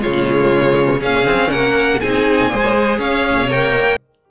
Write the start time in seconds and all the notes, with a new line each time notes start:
0.00 C#3 G#3 F4 C#5
0.99 C#4 G#4 F5
1.25 C4
1.50 A#3 A#4 F#5
2.00 C4 D#4 G#4 G#5
2.52 G#3 G#4 C5
2.98 C#4 C#5 F5
3.48 A#3 A#4 G5